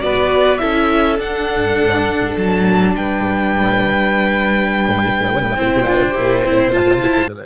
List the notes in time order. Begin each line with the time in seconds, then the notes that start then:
0.00 B3 F#4 B4 D5
0.57 C#4 E4 A4 E5
1.18 D4 F#5
2.36 F#3 A5
2.95 G3 B4 G5
5.55 C4 E4 C5
5.86 D4 F4
6.10 E4 G4
6.44 C4 E4
6.72 F4 A5
7.01 E4